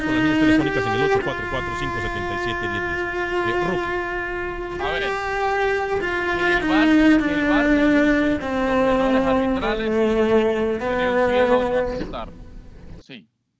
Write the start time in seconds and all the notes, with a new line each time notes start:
0.00 D#4
0.59 G4
1.21 F4
4.79 G4
6.01 F4
6.61 D#4
7.19 D4
8.41 C4
9.60 A3
10.80 B3